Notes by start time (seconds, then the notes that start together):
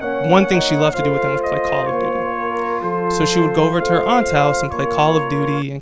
0.00 A#3 C#4 C#5 F#5
0.49 D#4
0.93 A3 F4 C5 F5
1.42 D#5
1.86 A#3 C#5
2.36 A#4
2.81 F3 A4 C5
3.77 A3 C5 F5
4.70 A#3 A#4 C#5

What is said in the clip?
one thing she loved to do with them was play Call of Duty. So she would go over to her aunt's house and play Call of Duty and